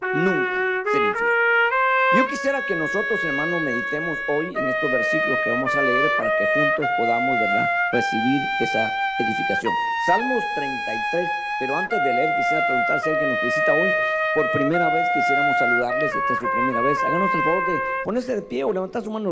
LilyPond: \new Staff \with { instrumentName = "trumpet" } { \time 4/4 \tempo 4 = 106 fis'4. gis'8 ais'4 c''4 | cis''1 | dis''2 d''4 dis''4 | f''2 g''2~ |
g''4 ais''4 gis''2~ | gis''4 f''2 dis''4~ | dis''2 f''2 | dis''8 cis''8 c''8 cis''8 c''2 | }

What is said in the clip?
nunca ser infiel. Yo quisiera que nosotros, hermanos, meditemos hoy en estos versículos que vamos a leer para que juntos podamos, ¿verdad?, recibir esa edificación. Salmos 33, pero antes de leer, quisiera preguntar si alguien nos visita hoy por primera vez, quisiéramos saludarles, si esta es su primera vez. Háganos el favor de ponerse de pie o levantar su mano